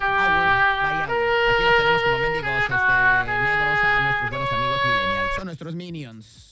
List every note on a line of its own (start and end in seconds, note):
0.00 1.08 G4
1.08 2.42 A#4
2.42 2.69 G#4
2.70 3.24 F#4
3.26 4.31 G#4
4.31 5.39 C#5